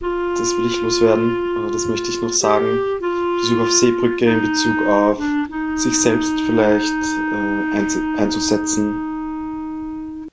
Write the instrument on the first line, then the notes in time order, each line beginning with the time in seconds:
clarinet
0.01 F4
2.40 G4
3.00 F4
4.23 D#4
5.17 D4
5.48 D#4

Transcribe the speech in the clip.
das will ich loswerden oder das möchte ich noch sagen? In Bezug auf Seebrücke, in Bezug auf sich selbst vielleicht äh, einzu einzusetzen?